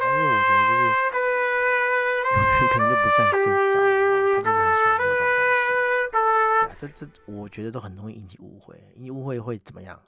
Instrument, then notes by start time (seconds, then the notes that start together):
trumpet
0.00 C5
1.12 B4
2.23 C5
2.78 D5
3.32 G4
4.44 A4
4.98 B4
6.13 A4